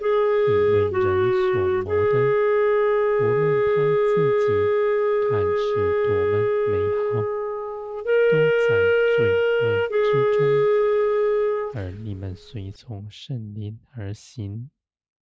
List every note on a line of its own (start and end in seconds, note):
0.00 0.91 G#4
0.91 1.83 F#4
1.85 8.05 G#4
8.05 9.89 A#4
9.89 11.74 G#4